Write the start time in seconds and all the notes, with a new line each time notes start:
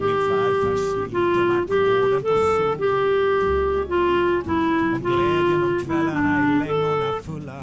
0.00 G4
1.11 F4
1.67 G4
2.22 A4
2.78 G4
3.87 F4
4.44 E4
5.01 F4
5.85 E4
6.11 D4
6.65 A4